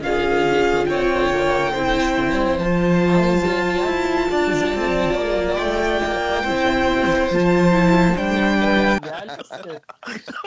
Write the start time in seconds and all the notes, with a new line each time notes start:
0.00 C#4 F4 G#4 F5
0.85 C4 C#5 G5
1.30 A#3
1.71 C4 E4 C5
2.58 F3 F4 A5
3.46 F4
3.85 E4
4.30 D4 D5
4.74 C4
5.14 A#3
5.57 A3 G5
6.05 A#3
6.42 C4 E4 C5
7.30 F3 F4 A5
7.71 E4
8.15 G3 D4 G5
8.60 B4